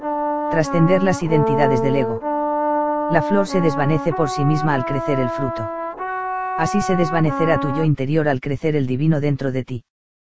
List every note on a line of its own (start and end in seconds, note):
0.00 0.61 D4
0.61 1.24 C#4
1.27 2.20 A3
2.20 3.47 D4
3.47 4.10 C#4
4.10 4.71 F#4
4.71 5.97 E4
5.98 7.24 F#4
7.26 7.87 C#4